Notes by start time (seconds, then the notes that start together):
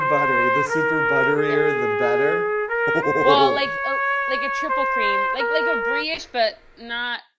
0.00 C5
0.69 A#4
1.37 G#4
2.68 A#4
3.02 C5
3.37 C#5
4.69 C5
5.39 A#4